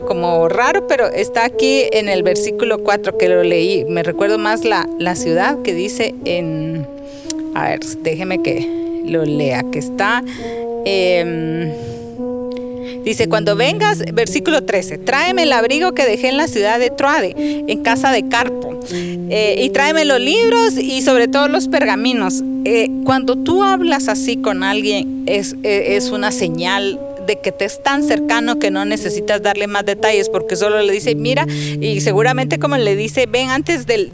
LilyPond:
\new Staff \with { instrumentName = "tuba" } { \time 4/4 \tempo 4 = 58 b4. a8 gis4 a4 | e'4 b4 cis'4 dis'4 | e'4 b4 ais4.~ ais16 b16~ | b8. e4 fis4 b4~ b16~ |
b16 cis'8 d'8 c'8 b8 f8 g4 c'16~ | c'1~ | c'4 b4 cis'4 d'4 | gis4 a4 d2 | }